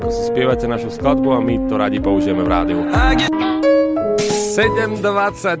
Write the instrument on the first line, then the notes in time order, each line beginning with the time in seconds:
tuba
0.00 A#3
1.00 C4
2.01 D4
2.98 D#4
4.02 G#3